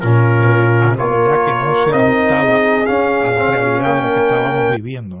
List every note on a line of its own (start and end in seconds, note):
0.00 0.98 A#2
0.00 0.98 C#4
0.00 0.97 F4
0.00 0.95 A#4
0.98 1.92 A#3
0.98 1.90 F4
0.98 2.39 A#4
0.98 1.92 C#5
1.90 2.87 C4
1.90 2.85 D#4
1.90 2.86 D#5
2.39 3.82 G#4
2.86 3.35 C#4
2.86 3.84 C#4
2.86 3.81 F5
3.37 3.58 C4
3.58 4.77 C#4
3.83 4.77 A#3
3.83 4.77 A#4
3.83 4.77 G5